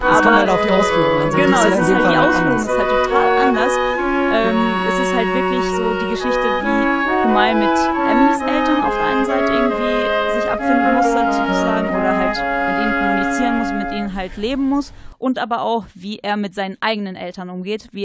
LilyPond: <<
  \new Staff \with { instrumentName = "flute" } { \time 4/4 \tempo 4 = 136 b'8 cis''8 dis''4 cis''2 | b'2 dis''4 fis''4 | gis''2 ais''2~ | ais''2 gis''2 |
fis''4 gis''4 a''4 gis''4~ | gis''4 e''4 dis''2 | f''2 dis''2 | f''1 | }
  \new Staff \with { instrumentName = "oboe" } { \time 4/4 fis'4 b'2 ais'4 | fis'2 b'4 cis''4 | dis''4 cis''2.~ | cis''4 ais'4 dis''4 cis''4~ |
cis''8 b'4. cis''4 dis''4 | c''4 cis''4 c''2 | gis'4 ais'2 gis'4~ | gis'1 | }
  \new Staff \with { instrumentName = "clarinet" } { \time 4/4 dis'4 gis'2 fis'8 e'8 | dis'2 fis'2~ | fis'4 f'4 fis'2~ | fis'2. e'4 |
fis'4 e'2 dis'4 | gis'1 | cis'2. c'4 | cis'1 | }
  \new Staff \with { instrumentName = "bassoon" } { \time 4/4 b8 ais8 gis8 fis8 e4 fis4 | b,2 b4 ais4 | b4 cis'4 fis2~ | fis2 b4 cis'4 |
dis'4 e'4 cis'4 c'4 | gis4 cis'4 gis2 | cis'8 c'8 ais8 gis8 fis4 gis4 | cis1 | }
>>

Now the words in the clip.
es aber kommt halt auf die Ausführung an. So, genau, es ist halt Fall die halt Ausführung anders. ist halt total anders. Ähm, es ist halt wirklich so die Geschichte, wie Kumal mit Emilys Eltern auf der einen Seite irgendwie sich abfinden muss, halt sozusagen, oder halt mit ihnen kommunizieren muss, mit ihnen halt leben muss und aber auch, wie er mit seinen eigenen Eltern umgeht, wie